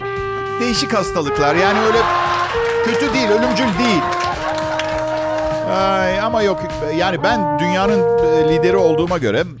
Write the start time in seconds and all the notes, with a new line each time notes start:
0.00 G4
1.24 G#4
1.55 G4
1.87 F4
2.51 A#4
3.12 D#4
3.74 F4
4.36 D#4
7.19 D4
7.80 A#3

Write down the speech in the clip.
değişik hastalıklar. Yani öyle kötü değil, ölümcül değil. Ay, ama yok yani ben dünyanın e, lideri olduğuma göre